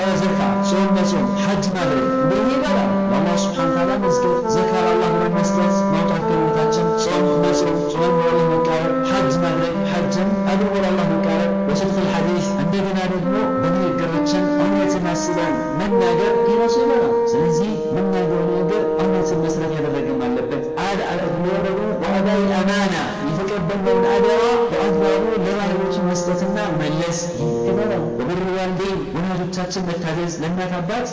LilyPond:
\new Staff \with { instrumentName = "bassoon" } { \time 4/4 \tempo 4 = 68 g2 c'4 g4 | c'8 b8 a4 g4 a4 | d4 b4 c'4 g4~ | g2. c'4 |
d'4 dis'4 ais2 | dis1 | f4 g4 gis4 ais4 | dis4 f2 ais,4 | }